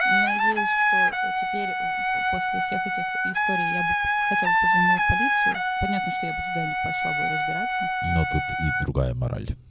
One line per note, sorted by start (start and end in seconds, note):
0.00 0.27 F#5
0.27 0.39 G#5
0.39 0.53 A5
0.55 1.11 G#5
1.12 3.34 F#5
3.34 4.45 G#5
4.45 4.97 A5
4.97 5.53 G#5
5.54 8.87 F#5